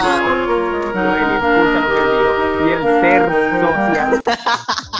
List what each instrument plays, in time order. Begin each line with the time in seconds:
0.01 bassoon C#4, clarinet F4, oboe G#4, flute C#5
0.25 bassoon C4
0.47 bassoon A#3, oboe A#4
0.71 bassoon G#3
0.93 bassoon F#3, clarinet D#4, flute F#5
1.20 bassoon G#3
1.39 bassoon A#3, clarinet D4, flute F5
1.63 flute D#5
1.86 bassoon D#3, clarinet G4
2.36 bassoon D#4
2.81 bassoon A#3, clarinet D4, flute F5
3.26 bassoon D#3, clarinet D#4, flute G5
3.50 bassoon F3
3.74 bassoon G3, clarinet A#3
3.93 bassoon G#3, clarinet C4